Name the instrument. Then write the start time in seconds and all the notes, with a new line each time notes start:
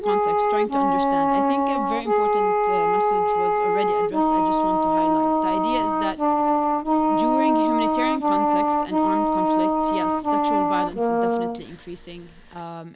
saxophone
0.00 G#4
0.66 C#4
2.05 G#4
4.09 D#4
6.15 D4
6.82 D#4
8.18 D4
8.87 D#4
10.21 D4
10.92 A#3